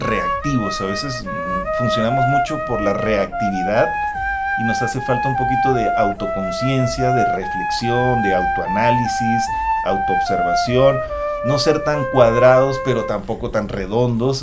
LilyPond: \new Staff \with { instrumentName = "flute" } { \time 4/4 \tempo 4 = 146 cis''4 dis''2 cis''4 | dis''4 f''4 dis''2 | f''8 fis''8 gis''4 g''2 | gis''4 g''4 f''4 e''4~ |
e''4 f''4 gis''4 g''4~ | g''4 a''4 g''4 a''4 | g''4 f''4 dis''4 d''4~ | d''4 c''2. | }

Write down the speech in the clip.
reactivos. A veces mm, funcionamos mucho por la reactividad y nos hace falta un poquito de autoconciencia, de reflexión, de autoanálisis, autoobservación. No ser tan cuadrados, pero tampoco tan redondos,